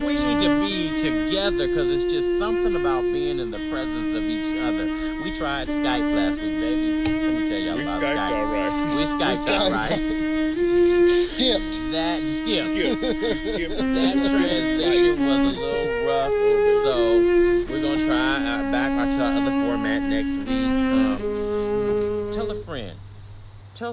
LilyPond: \new Staff \with { instrumentName = "viola" } { \time 4/4 \tempo 4 = 85 d'4 dis'4 f'2~ | f'4 dis'2. | d'4 dis'2 d'4~ | d'2 dis'4 f'4 |
dis'2.~ dis'8 c'8 | cis'8 dis'8 f'8 cis'8 ais'4 gis'4 | f'4 dis'4 cis'2~ | cis'4 c'4 gis2 | }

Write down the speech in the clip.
we need to be together because it's just something about being in the presence of each other. We tried Skype last week, baby. Let me tell y'all about Skype. We about Skyped Skype. all right. We Skyped Skyped. all right. skipped. That skipped. Skip. We skipped. That transition was a little rough. Oh, baby. So we're gonna try uh, back our to our other format next week. Um, tell a friend. Tell